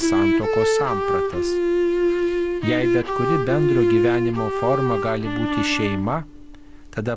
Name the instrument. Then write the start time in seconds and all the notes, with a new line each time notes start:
viola
0.00 E4
0.42 A4
0.87 G4
1.33 F4
2.62 D#4
2.81 F4
3.06 G4
3.47 F4
4.34 G4
5.24 D4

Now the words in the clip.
santokos sampratas. Jei bet kuri bendro gyvenimo forma gali būti šeima, tada